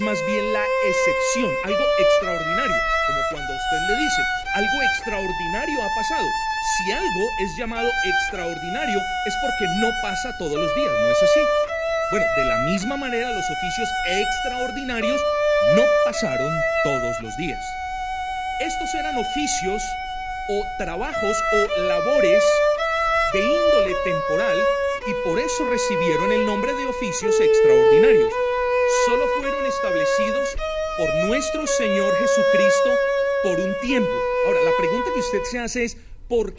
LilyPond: \new Staff \with { instrumentName = "violin" } { \time 4/4 \tempo 4 = 54 c''4. d''8 e''4 fis''4 | g''8 a''2~ a''8 g''8 fis''8~ | fis''4. d''4 e''4 fis''8~ | fis''4. d''4 e''4 fis''8~ |
fis''2. e''8 d''8~ | d''8 e''8 d''8 cis''4 b'4.~ | b'8 a'4 b'4 cis''4 dis''8~ | dis''8 cis''2 b'4. | }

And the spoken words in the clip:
más bien la excepción, algo extraordinario, como cuando a usted le dicen, algo extraordinario ha pasado. Si algo es llamado extraordinario es porque no pasa todos los días, ¿no es así? Bueno, de la misma manera los oficios extraordinarios no pasaron todos los días. Estos eran oficios o trabajos o labores de índole temporal y por eso recibieron el nombre de oficios extraordinarios. Solo fueron establecidos por nuestro Señor Jesucristo por un tiempo. Ahora, la pregunta que usted se hace es, ¿por